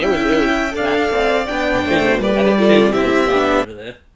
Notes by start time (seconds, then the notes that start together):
0.00 C#4 E4 E5 G5
0.71 D4 A4 D5 F5
1.11 C4
1.46 B3 D4 G5
1.85 A3 C5
2.19 G3 G4 B4 D5
2.58 F4 A4
2.91 C4 E4 G4 E5
3.31 B3 D4